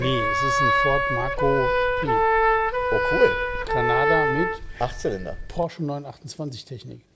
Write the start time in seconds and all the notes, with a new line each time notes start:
0.00 C#5
1.37 B4
2.06 A4
2.72 B4
3.67 A4